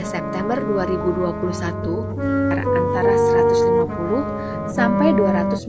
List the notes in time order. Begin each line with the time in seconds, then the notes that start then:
0.00 G#3
2.15 C#4
2.62 B3
2.99 A#3
3.88 G#3
4.75 G3